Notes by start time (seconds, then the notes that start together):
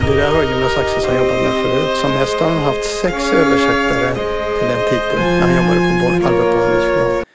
0.00 D#4 G4 A#4 D#5
1.02 C4 C5
2.08 G#3 G#4
3.07 C#4 C#5 F5
4.15 G#3 C5 D#5
5.16 F3 F4 G#5
6.19 A#3 A#4 C#5